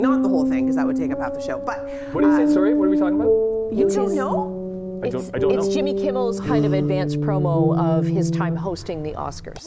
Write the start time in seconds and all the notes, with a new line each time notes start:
0.00 C4
1.08 C#4
2.16 D4
3.21 A3
3.75 G3
4.29 F#3
5.37 G3
6.45 D3
7.52 E3